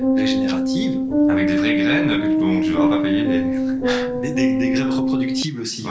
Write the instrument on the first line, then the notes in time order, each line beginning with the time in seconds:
tuba
0.00 C4
1.11 D4
2.18 D#4
2.74 D4
3.24 C4
3.81 B3
4.34 C4